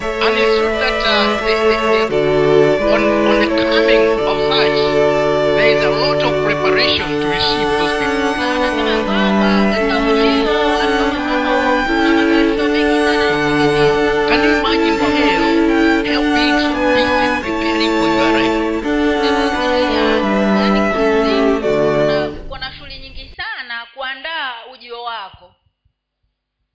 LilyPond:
<<
  \new Staff \with { instrumentName = "violin" } { \time 4/4 \tempo 4 = 86 e''2. d''4~ | d''4 cis''4 d''2~ | d''2 fis''2~ | fis''4 e''2 fis''4 |
g''2 fis''2~ | fis''8 g''8 a''4. g''8 fis''4 | gis''4 a''2 fis''4~ | fis''4 e''2 d''4 | }
  \new Staff \with { instrumentName = "violin" } { \time 4/4 cis''4 d''4 cis''4 a'4 | b'4 a'2.~ | a'4 fis'4 a'2 | b'2 a'2 |
b'4 a'2.~ | a'1 | b'4 cis''2 a'4 | b'2 a'8 g'8 fis'4 | }
  \new Staff \with { instrumentName = "viola" } { \time 4/4 a'4 b'4 a'4 fis'4 | e'2 fis'2~ | fis'2 d'2~ | d'2 cis'4 d'4~ |
d'4 e'4 d'2~ | d'4 e'8 d'8 e'4 d'4~ | d'4 e'2 d'4~ | d'2 cis'4 a4 | }
  \new Staff \with { instrumentName = "cello" } { \time 4/4 a4. gis8 a4 d4 | gis4 a4 d2~ | d2. d'8 cis'8 | b8 a8 g4 a4 d'8 cis'8 |
b4 cis'4 d'4 d4 | d'4 cis'2 d'4 | b4 a2 d'8 cis'8 | b8 a8 g4 a4 d4 | }
>>